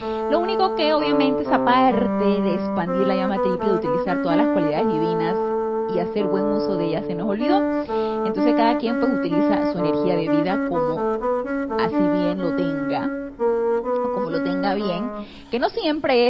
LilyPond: \new Staff \with { instrumentName = "bassoon" } { \time 4/4 \tempo 4 = 126 a2 d4 c4 | g2 c'4 b8 a8 | b8 cis'8 d'4 a2~ | a4 d2~ d8 d'8~ |
d'8 a4 d'4 cis'4 d'8~ | d'8 d4 d'8 cis'8 b8 a8 b8 | cis'8 a8 d'4 cis'2 | ais4 b4 cis'4 gis4 | }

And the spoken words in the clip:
Lo único que obviamente esa parte de expandir la llama triple, de utilizar todas las cualidades divinas y hacer buen uso de ellas se nos olvidó. Entonces cada quien pues utiliza su energía de vida como así bien lo tenga o como lo tenga bien, que no siempre